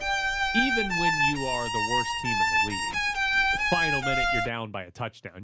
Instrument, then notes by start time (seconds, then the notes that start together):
violin
0.00 G5
0.89 A5
1.35 A#5
2.24 A5
2.69 A#5
2.93 G#5
3.15 G5
3.58 G#5
4.02 F5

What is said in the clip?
Even when you are the worst team in the league, final minute you're down by a touchdown.